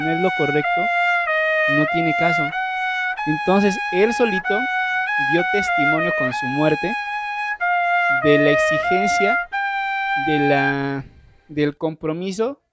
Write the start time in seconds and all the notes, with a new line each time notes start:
0.00 F#5
0.63 F5
1.26 D#5
1.87 F5
2.51 F#5
3.16 G#5
4.44 F#5
5.07 G#5
5.38 F#5
5.68 F5
5.97 D#5
6.30 G#5
7.59 F5
8.21 D#5
8.82 F5
9.51 G5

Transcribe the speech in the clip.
no es lo correcto, no tiene caso. Entonces, él solito dio testimonio con su muerte de la exigencia de la, del compromiso